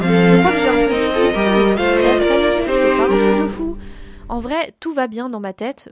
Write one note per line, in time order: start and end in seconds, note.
0.00 0.44 F3
0.00 0.45 C4
0.00 0.88 F5
0.07 0.44 A4
0.44 0.90 A#3
0.44 0.90 D4
0.44 1.09 A#4
0.90 1.33 C4
0.90 1.14 D#4
0.90 1.76 D#5
1.13 1.33 F4
1.13 1.32 A4
1.32 1.77 G3
1.32 1.76 G4
1.32 1.76 A#4
1.76 2.21 A3
1.76 2.63 F4
1.76 2.19 C5
1.76 1.98 F5
2.00 2.19 D#5
2.19 2.66 A#3
2.19 2.63 A#4
2.19 2.63 D5
2.65 3.07 C4
2.65 3.09 D#4
2.65 3.54 G4
2.65 3.08 C5
3.07 3.51 G3
3.07 3.53 D4
3.07 3.52 A#4